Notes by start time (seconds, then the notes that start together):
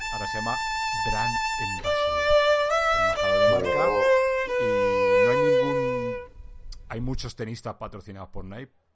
0.00 A5
1.84 D5
2.70 E5
3.15 D5
3.64 C5
4.47 B4